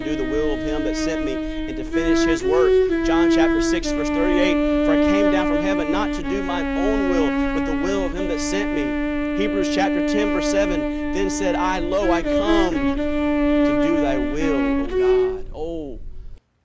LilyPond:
\new Staff \with { instrumentName = "viola" } { \time 4/4 \tempo 4 = 125 dis'1 | e'4 fis'4 e'2 | d'1~ | d'4 cis'2.~ |
cis'4 d'2.~ | d'1~ | d'4 e'8 d'8 e'8 cis'8 d'4~ | d'2 cis'4 fis'4 | }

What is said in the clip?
do the will of him that sent me and to finish his work. John chapter 6, verse 38, For I came down from heaven not to do mine own will, but the will of him that sent me. Hebrews chapter 10, verse 7, Then said I, Lo, I come to do thy will, O God. Oh,